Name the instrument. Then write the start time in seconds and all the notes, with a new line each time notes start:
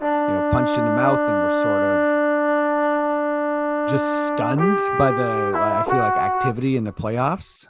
trombone
0.00 D4
4.59 G4
5.54 E4
5.88 F#4